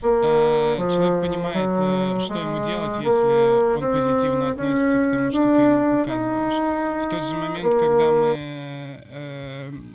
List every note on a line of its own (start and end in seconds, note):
0.02 0.77 A#3
0.77 1.53 F3
1.53 2.28 F#3
2.28 3.03 G#3
3.03 3.79 A#3
3.80 4.56 C4
4.56 5.32 C#4
5.32 6.07 D4
6.07 7.59 D#4
7.62 8.35 A#3